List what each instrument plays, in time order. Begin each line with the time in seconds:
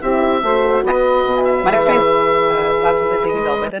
0.00 bassoon C4, horn E4, saxophone G4, oboe E5
0.42 bassoon A3, horn F#4, saxophone C5
0.83 bassoon B3, saxophone B4, oboe D#5
1.24 bassoon B2
1.44 oboe E5
1.65 bassoon E3, horn G#4
3.28 bassoon G#3, oboe D#5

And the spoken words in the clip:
niet in een hoek duwen. Nee. Eh, dus maar ik vind, eh, laten we de dingen wel bij de